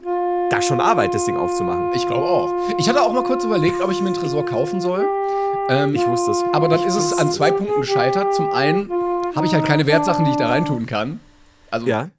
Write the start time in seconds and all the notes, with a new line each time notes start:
0.00 F4
4.92 G4
5.91 F4
7.36 G4
7.64 G#4
7.84 G4
8.85 F4
9.32 D#4
9.84 D4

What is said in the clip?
da schon Arbeit, das Ding aufzumachen. Ich glaube auch. Ich hatte auch mal kurz überlegt, ob ich mir einen Tresor kaufen soll. Ähm, Ich wusste es. aber dann Ich ist es an zwei Punkten gescheitert. Zum einen habe ich halt keine Wertsachen, die ich da reintun kann. Also, Ja.